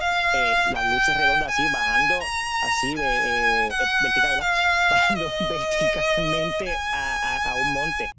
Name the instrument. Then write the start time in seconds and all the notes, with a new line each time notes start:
violin
0.00 F5
0.75 G5
1.47 G#5
2.20 A#5
2.96 G#5
3.70 F#5
4.41 F5
5.15 D#5
6.65 G#5